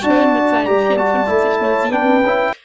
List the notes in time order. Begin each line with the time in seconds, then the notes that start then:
0.00 D4 F#4 D5 A5
0.64 G3 G4 A#5
0.97 F#4 A5
1.26 A3 E4
1.60 C#5
1.89 B3 D4 B4 G5
2.23 C#4 E4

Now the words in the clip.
schön mit seinen 54,07